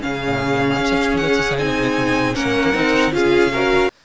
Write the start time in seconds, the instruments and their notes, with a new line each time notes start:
0.00 cello C#3, viola C#4, violin G#4 F5
0.79 cello C#4
1.16 violin F#5
1.57 cello C4, viola D#4, violin G#5
2.34 cello A#3, viola C#4, violin A#4 F#5
2.72 cello C4, viola D#4
3.11 cello C#4, viola F4, violin G#4 F5
3.52 viola F#4, violin A#4